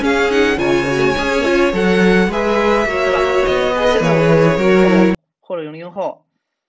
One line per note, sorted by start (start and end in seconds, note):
0.00 0.29 C#4
0.00 0.58 C#4
0.00 0.58 G#4
0.00 0.31 F5
0.30 0.57 D#4
0.30 0.58 F#5
0.57 1.15 C#3
0.57 0.85 F4
0.57 2.29 C#5
0.57 1.72 G#5
0.86 1.15 F#4
1.17 1.72 C#4
1.17 1.44 G#4
1.44 1.72 F4
1.72 2.28 F#3
1.72 2.29 A4
1.72 2.32 F#5
2.28 2.85 G#3
2.28 2.87 G#4
2.28 2.87 B4
2.28 3.45 E5
2.85 3.42 A#3
2.85 3.72 F#4
2.85 3.74 C#5
3.45 4.00 B3
3.45 4.02 D#5
3.74 3.89 G#4
3.74 4.57 B4
3.90 4.02 A4
4.00 4.57 E3
4.00 4.59 G#4
4.00 5.15 C#5
4.57 5.14 F#3
4.57 4.87 F#4
4.57 5.14 A#4
4.87 5.15 E4